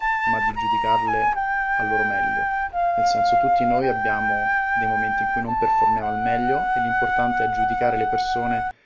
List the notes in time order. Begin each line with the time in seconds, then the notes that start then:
0.00 A5
0.55 A#5
1.07 G#5
1.34 G5
2.71 F5
3.80 G5
5.46 A5
6.00 F#5